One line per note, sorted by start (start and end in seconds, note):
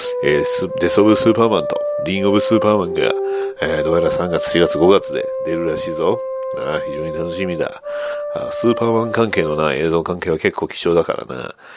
0.00 0.67 B4
0.67 1.39 C5
1.41 2.13 D5
2.14 2.82 C5
2.82 3.53 G4
3.56 4.26 C5
4.26 4.97 D5
4.98 7.81 C5
7.81 9.24 D5
9.29 9.63 C5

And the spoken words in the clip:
えースデス・オブ・スーパーマンと、リン・オブ・スーパーマンが、えーどうやら3月、4月、5月で出るらしいぞ。ああ非常に楽しみだ。あスーパーマン関係のな、映像関係は結構貴重だからな。